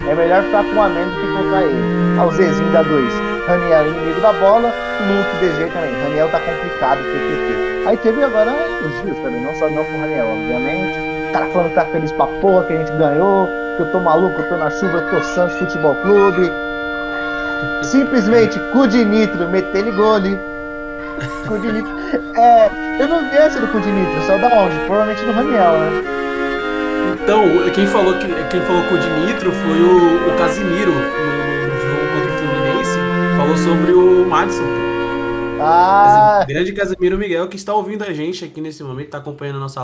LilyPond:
<<
  \new Staff \with { instrumentName = "oboe" } { \time 4/4 \tempo 4 = 53 ais'2 dis''4 d''8 dis''8 | f''4 dis''2 d''4 | g''2. f''4~ | f''1~ |
f''1 | fis''4 gis''4 dis''4 f''4 | fis''4 f''4 dis''4 cis''4 | c''2 ais'2 | }
  \new Staff \with { instrumentName = "clarinet" } { \time 4/4 f'4 g'8 gis'8 ais'2 | d''4 c''2 ais'4~ | ais'1~ | ais'1~ |
ais'1~ | ais'4 gis'8 ais'8 c''8 ais'8 gis'4 | ais'8 c''8 cis''4. c''4 ais'8~ | ais'4 a'4 f'2 | }
  \new Staff \with { instrumentName = "cello" } { \time 4/4 d'4 dis'4. f'4 g'8 | gis'4 g'4 fis'4 f'4 | dis'2. d'4~ | d'1~ |
d'1 | dis'2 gis'8 fis'8 f'8 dis'8 | cis'4 c'4 ais8 c'8 cis'8 f'8 | fis'8 c'8 f'8 dis'8 cis'2 | }
  \new Staff \with { instrumentName = "cello" } { \time 4/4 ais4 dis8 f8 g8 gis8 ais4 | b4 c'8 ais8 a4 ais4 | dis2. ais4~ | ais1~ |
ais1 | dis'8 cis'8 c'8 ais8 gis4 cis'8 c'8 | ais4 a4 g8 a8 ais4 | dis4 f4 ais,2 | }
>>